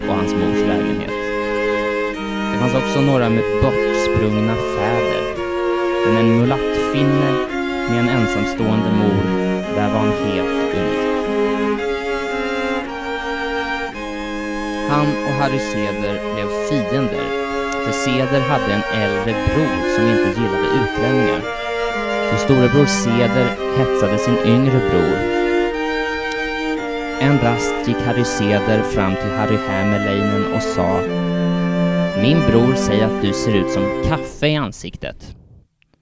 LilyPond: <<
  \new Staff \with { instrumentName = "violin" } { \time 4/4 \tempo 4 = 56 gis'4 c''4 dis''4 c''4 | dis''4 cis''4 dis''4 f''4 | dis''2. f''4 | g''4 gis''2 dis''4 |
f''4 g''4 gis''4 g''4 | f''4 g''8 f''8 dis''4 f''4 | g''4 f''4 g''4 e''4~ | e''4 d''2 c''4 | }
  \new Staff \with { instrumentName = "violin" } { \time 4/4 dis'4 gis'4 ais'4 gis'4 | c''4 ais'4 gis'8 fis'8 f'4 | ais'4 gis'2. | ais'4 c''2. |
cis''2 c''4 ais'8 c''8 | d''2 c''4 ais'4~ | ais'4. gis'8 g'2 | a'2 g'2 | }
  \new Staff \with { instrumentName = "viola" } { \time 4/4 c'4 dis'2~ dis'8 f'8 | fis'4 f'4 dis'4 cis'4~ | cis'4 c'8 cis'8 dis'8 c'8 cis'4~ | cis'4 dis'2 gis'4~ |
gis'4 ais'4 dis'8 f'8 g'8 gis'8 | ais'4 b'4 g'8 gis'8 g'8 f'8 | dis'4 d'2 c'4~ | c'2 b4 e'4 | }
  \new Staff \with { instrumentName = "cello" } { \time 4/4 gis,4 gis4 g4 gis4 | a4 ais4 c'4 cis'4 | fis4 gis8 ais8 c'8 gis8 cis'8 c'8 | ais4 gis2. |
cis'4 c'8 ais8 c'8 d'8 dis'4 | ais8 gis8 g4 c'4 d'4 | dis'4 ais4 b4 c'4 | a4 f4 g4 c4 | }
>>